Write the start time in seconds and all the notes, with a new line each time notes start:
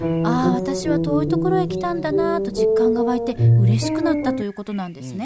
0.00 E3
0.43 F#3
0.84 E3
1.05 D3
1.27 E3
1.68 F#3
2.10 G3
2.56 A3
2.95 A#3
3.38 A#2
3.81 D#4
4.02 D4
4.22 C4